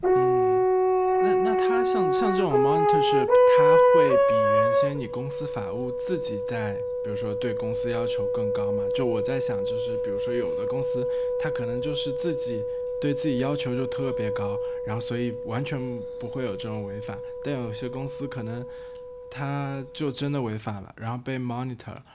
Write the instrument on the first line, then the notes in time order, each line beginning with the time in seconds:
horn
0.03 F#4
2.50 G#4
3.28 B4
4.09 C#5
4.94 B4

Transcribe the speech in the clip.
嗯。那那他像像这种 monitorship，他会比原先你公司法务自己在，比如说对公司要求更高嘛？就我在想，就是比如说有的公司，他可能就是自己对自己要求就特别高，然后所以完全不会有这种违法。但有些公司可能 他就真的违法了，然后被 monitor